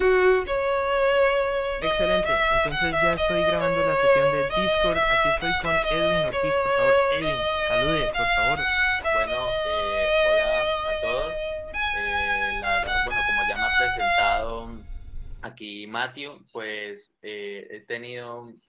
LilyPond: \new Staff \with { instrumentName = "violin" } { \time 4/4 \tempo 4 = 133 fis'4 cis''2. | dis''4 e''4 fis''8 e''8 dis''4 | cis''2 dis''4 e''4 | fis''8 e''8 dis''4 cis''2 |
dis''2 f''4 fis''4 | e''8 dis''2.~ dis''8~ | dis''2 gis''2 | f''8 fis''8 gis''4 fis''4 f''4 | }